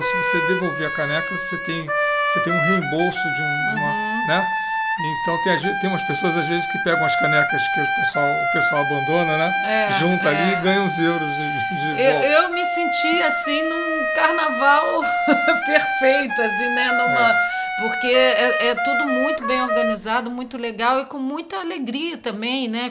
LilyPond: \new Staff \with { instrumentName = "trumpet" } { \time 4/4 \tempo 4 = 96 b'4 cis''2 d''4 | e''8 fis''16 g''16 fis''4 a''2 | ais''4 g''2 f''4 | g''4 f''4 g''2~ |
g''8 f''8 g''2. | f''4. dis''2~ dis''8 | f''4 g''4 gis''4 f''4 | fis''4 dis''4 f''8 dis''8 cis''8 dis''8 | }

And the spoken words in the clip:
Se você devolver a caneca, você tem você tem um reembolso de um, uhum. uma, né? Então tem, tem umas pessoas às vezes que pegam as canecas que o pessoal, o pessoal abandona, né? É, Junta é. ali e ganha uns euros de, de eu, volta. eu me senti assim num carnaval perfeito, assim, né? Numa, É. Porque é, é tudo muito bem organizado, muito legal e com muita alegria também, né?